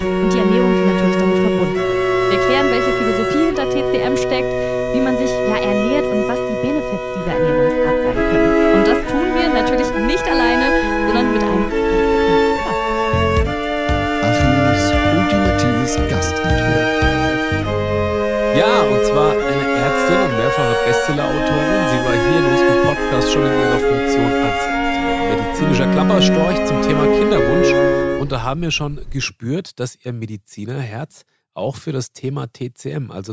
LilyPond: <<
  \new Staff \with { instrumentName = "violin" } { \time 4/4 \tempo 4 = 68 cis''2 e''2 | dis''1~ | dis''16 b'4 e''4 fis''4 gis''8.~ | gis''4~ gis''16 a''2 f''8.~ |
f''2~ f''16 g''4.~ g''16 | dis''2 f''4 fis''4 | gis''2~ gis''8 fis''8 f''4~ | f''4 dis''2 cis''4 | }
  \new Staff \with { instrumentName = "violin" } { \time 4/4 ais'2 cis''2 | b'1~ | b'4~ b'16 gis'4 b'4.~ b'16~ | b'4~ b'16 a'4 cis''4 d''8.~ |
d''2 dis''2 | c''2 cis''2 | dis''4 cis''4 gis'2 | ais'2 gis'2 | }
  \new Staff \with { instrumentName = "viola" } { \time 4/4 fis'1~ | fis'1~ | fis'16 dis'4 e'4 dis'4 e'8.~ | e'2~ e'16 a'4.~ a'16~ |
a'4~ a'16 ais'2~ ais'8. | gis'2. ais'4 | dis'4 f'4 dis'4 cis'4~ | cis'2 c'4 f'4 | }
  \new Staff \with { instrumentName = "cello" } { \time 4/4 fis2 ais,2 | b,1~ | b,16 b4 cis'4 b4 e'8.~ | e'16 gis4 cis'4 a4 d'8.~ |
d'2~ d'16 dis'4.~ dis'16 | gis2 cis'8 c'8 ais4 | c'4 cis'4 c'4 cis'4 | ais4 fis4 gis4 cis4 | }
>>